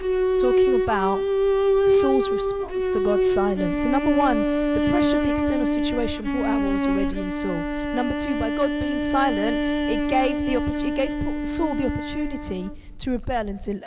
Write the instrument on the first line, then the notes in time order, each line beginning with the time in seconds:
viola
0.00 F#4
0.87 G4
2.69 F#4
3.56 D4
6.23 C#4
7.14 D4